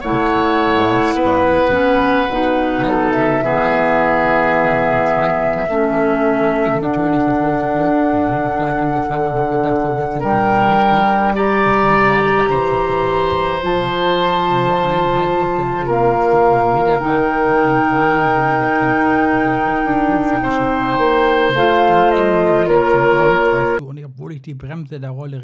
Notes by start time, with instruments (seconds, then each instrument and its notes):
0.00 bassoon A3, clarinet E4, oboe C#5, flute F#5
1.14 bassoon B3, oboe B4
1.71 clarinet C#4
2.29 bassoon B2, clarinet D#4
2.88 oboe A4
3.12 flute E5
3.41 bassoon E3, clarinet B3, oboe G#4
5.69 bassoon A3, clarinet C#4, oboe A4
6.80 bassoon D4, clarinet D4, flute F#5
9.09 bassoon D3
10.19 bassoon G3, oboe A#4, flute G5
11.35 clarinet G4, oboe D5, flute A#5
12.49 bassoon E3, oboe C5
13.60 bassoon F3, clarinet F4, flute A5
15.86 bassoon A#3, oboe A#4, flute F5
16.99 bassoon D#3, clarinet D#4, flute G5
18.14 bassoon D#4
19.84 bassoon D4
20.42 bassoon C4, oboe C5
20.97 bassoon A#3
21.53 bassoon A3, clarinet F4, flute F5
22.10 flute D#5
22.66 bassoon A#3, oboe A#4, flute C#5